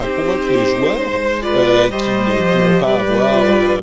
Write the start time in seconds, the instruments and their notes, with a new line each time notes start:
0.00 cello C4, viola D#4, violin G4 C5
0.94 cello G#3, violin C5
1.41 viola F4, violin B4 D5
1.90 cello G3, viola G4, violin C5 D#5
2.38 cello F3
2.83 cello G3, violin B4 D5
3.32 viola F4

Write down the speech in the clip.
à convaincre les joueurs euh, qui ne pourront pas avoir euh,